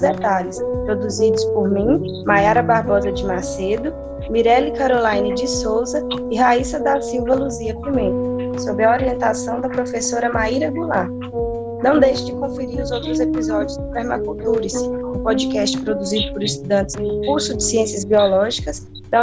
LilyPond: \new Staff \with { instrumentName = "tuba" } { \time 4/4 \tempo 4 = 106 fis4 b4 a4 fis16 d16 fis8 | e4 b4 cis'2 | ais4 b2. | ais2 b2~ |
b1 | ais4 b4. cis'8 dis'4 | cis'4 gis8 a8 b4 c'4 | cis'4 cis4 gis2 | }